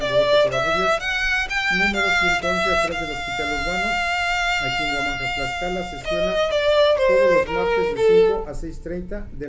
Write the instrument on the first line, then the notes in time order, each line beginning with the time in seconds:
violin
0.00 D5
0.52 E5
0.99 F#5
1.49 G5
1.94 F5
2.42 E5
2.91 F5
6.04 D#5
6.51 D5
6.97 C5
7.46 A#4
7.96 A4